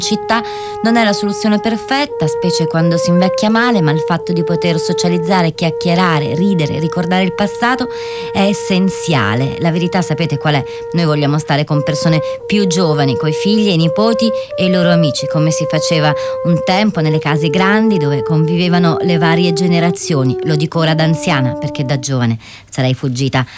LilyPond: \new Staff \with { instrumentName = "horn" } { \time 4/4 \tempo 4 = 87 gis'2. ais'4 | c''4 ais'4 a'2 | ais'1~ | ais'1~ |
ais'4 c''4 ais'2 | c''4 d''4 c''2~ | c''8 ais'8 a'2 g'4~ | g'4 fis'4 d'2 | }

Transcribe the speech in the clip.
città, non è la soluzione perfetta, specie quando si invecchia male, ma il fatto di poter socializzare, chiacchierare, ridere, ricordare il passato è essenziale. La verità sapete qual è? Noi vogliamo stare con persone più giovani, coi figli e i nipoti e i loro amici, come si faceva un tempo nelle case grandi dove dove convivevano le varie generazioni. Lo dico ora da anziana, perché da giovane sarei fuggita